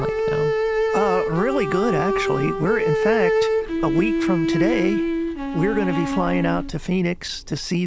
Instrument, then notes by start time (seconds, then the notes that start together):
viola
0.00 A4
1.35 G4
2.66 A4
3.68 E4
5.35 C#4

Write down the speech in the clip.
like now? Uh, really good, actually. We're, in fact, a week from today, we're going to be flying out to Phoenix to see